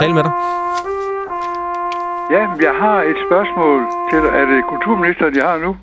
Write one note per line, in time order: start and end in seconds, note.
0.00 0.84 F4
0.84 1.27 G4
1.29 2.57 F4
2.58 3.41 G4
3.41 5.12 F4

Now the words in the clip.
tale med dig. Ja, jeg har et spørgsmål til dig. Er det kulturministeren, jeg har nu?